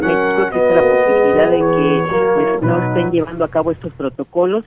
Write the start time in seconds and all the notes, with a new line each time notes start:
0.00 F#3 C#4 A#4 F#5
0.51 B3 F#4 D#5
0.80 A#3
1.04 G#3 G#4
1.32 F#3
1.56 E3 C#5
2.07 F#3 A#3 F#4
2.34 E4
2.61 B2 F#3 D#4 B4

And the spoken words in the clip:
México. Existe la posibilidad de que pues no estén llevando a cabo estos protocolos.